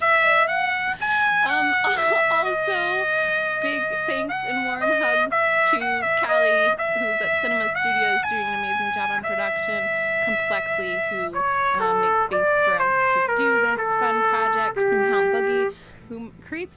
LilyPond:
\new Staff \with { instrumentName = "trumpet" } { \time 4/4 \tempo 4 = 122 e''4 fis''4 gis''4 fis''4 | e''4 dis''2.~ | dis''8. fis''4 dis''4 e''4 fis''16~ | fis''16 e''8 dis''4 e''2 fis''16~ |
fis''8. gis''2 e''4~ e''16~ | e''2. cis''4 | a'4 d''4 c''4 ais'4 | a'2 g'2 | }